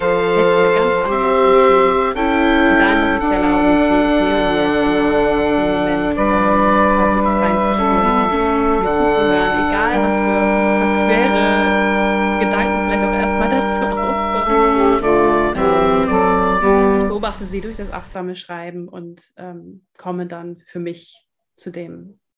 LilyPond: <<
  \new Staff \with { instrumentName = "oboe" } { \time 4/4 \tempo 4 = 112 f''2 e''2 | g''2 fis''2~ | fis''2.~ fis''8 d''8~ | d''4. e''2~ e''8~ |
e''8 fis''2 g''4.~ | g''1~ | g''2 e''2 | d''4 e''4 d''2 | }
  \new Staff \with { instrumentName = "saxophone" } { \time 4/4 c''1 | a'1~ | a'2.~ a'8 b'8~ | b'2~ b'8 a'4.~ |
a'2~ a'8 ais'4.~ | ais'1~ | ais'2. a'8 g'8 | f'4 g'4 a'4 g'4 | }
  \new Staff \with { instrumentName = "viola" } { \time 4/4 a'2 g'2 | e'2 d'2~ | d'1~ | d'2~ d'8 cis'8 b8 cis'8~ |
cis'8 d'2.~ d'8~ | d'1~ | d'2. cis'4 | a4 c'2 b4 | }
  \new Staff \with { instrumentName = "bassoon" } { \time 4/4 f2 c'2 | cis'2 d'2 | d2.~ d8 g8~ | g2.~ g8 a8~ |
a8 d2 g4.~ | g1~ | g2. a4 | d4 e4 fis4 g4 | }
>>